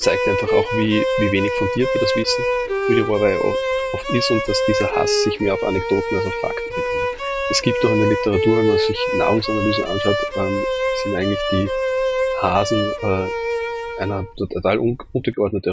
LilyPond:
\new Staff \with { instrumentName = "violin" } { \time 4/4 \tempo 4 = 134 b'4 a'8 b'8 c''4 b'4 | c''4 b'4 g'4 c''4~ | c''4 cis''4 c''4 gis'4 | ais'2. b'4 |
cis''4 b'4. a'4. | b'4 cis''4 d''4 c''4~ | c''4 d''4 c''2 | d''4 ais'2. | }